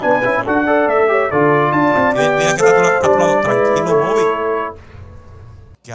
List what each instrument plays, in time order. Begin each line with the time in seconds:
0.00 tuba B3, trombone D4, horn B4, trumpet G#5
0.24 tuba C#4, trombone E4
0.43 tuba D4, trombone F#4, horn A4, trumpet F#5
0.65 trombone A4, horn D5
0.87 tuba A3, trumpet E5
1.07 trombone G4, horn C#5
1.30 tuba D3, trombone F4, horn A4, trumpet D5
1.71 tuba D4, horn D5, trumpet A5
1.95 tuba C4
2.14 tuba B3, trombone G4, trumpet G5
2.58 tuba A3, trombone A4, horn C5, trumpet F5
3.02 tuba G3, trombone D4, trumpet D5
3.45 tuba G#3, trombone E4, horn B4
3.86 tuba A3, horn A4, trumpet C#5